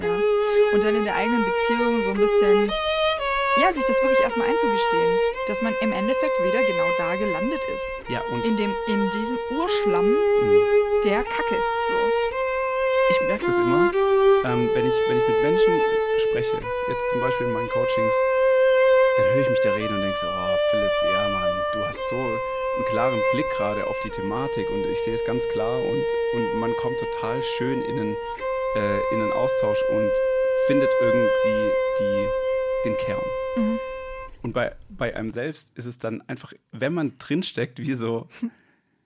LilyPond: \new Staff \with { instrumentName = "violin" } { \time 4/4 \tempo 4 = 56 gis'4 ais'4 gis'8 dis''8 cis''8 c''8 | ais'4 c''2~ c''8 ais'8~ | ais'4 gis'4. ais'4 c''8~ | c''8 f'8 g'8 a'2 b'8~ |
b'8 c''2 d''4.~ | d''8 c''2 ais'4.~ | ais'2~ ais'8 c''4.~ | c''1 | }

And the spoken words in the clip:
ja. Und dann in der eigenen Beziehung so ein bisschen, ja, sich das wirklich erstmal einzugestehen, dass man im Endeffekt wieder genau da gelandet ist. Ja, und- in dem, in diesem Urschlamm der Kacke, so. ich merke das immer, ähm, wenn, ich, wenn ich mit Menschen spreche, jetzt zum Beispiel in meinen Coachings, dann höre ich mich da reden und denke so, oh Philipp, ja Mann, du hast so einen klaren Blick gerade auf die Thematik und ich sehe es ganz klar und, und man kommt total schön in einen, äh, in einen Austausch und findet irgendwie die, den Kern. Und bei, bei einem selbst ist es dann einfach, wenn man drinsteckt, wie so,